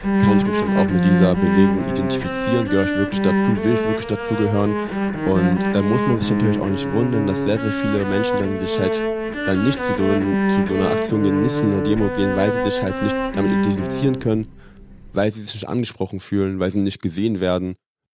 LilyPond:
\new Staff \with { instrumentName = "cello" } { \time 4/4 \tempo 4 = 135 g4 gis8 g8 f4 g4 | c4 c'4 d'4 g4 | a4 ais4. gis8 g8 dis8 | f8 g8 gis4 gis,4 cis4~ |
cis4 cis'4 b4 a4~ | a4 d'8 cis'8 b8 a8 g4 | a4 d2 b4~ | b4 c'4 g4 c4 | }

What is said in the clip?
kann ich mich dann auch mit dieser Bewegung identifizieren, gehöre ich wirklich dazu, will ich wirklich dazugehören und dann muss man sich natürlich auch nicht wundern, dass sehr, sehr viele Menschen dann sich halt dann nicht zu so, ein, zu so einer Aktion gehen, nicht zu einer Demo gehen, weil sie sich halt nicht damit identifizieren können, weil sie sich nicht angesprochen fühlen, weil sie nicht gesehen werden.